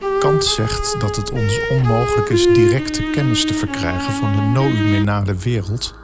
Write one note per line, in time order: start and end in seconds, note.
0.01 0.45 G4
0.45 1.36 G#4
1.36 1.82 A#4
1.84 2.30 G#4
2.30 2.76 F4
2.77 3.67 D#4
3.67 4.58 C#4
4.59 5.05 D#4